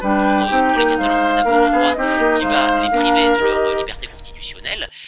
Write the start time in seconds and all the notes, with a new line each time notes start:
0.00 G3 D4 B4 G5
0.46 C4 D#4 G4
0.75 A#3
0.98 G#3 C5 F5
1.44 A#3 D4 A#4
1.72 B3 G#4
1.93 C4 D#4 G4 D#5
2.18 A#3
2.40 G#3 C5 F5
2.91 A#3 D4 A#4
3.37 D#3 G4 D#5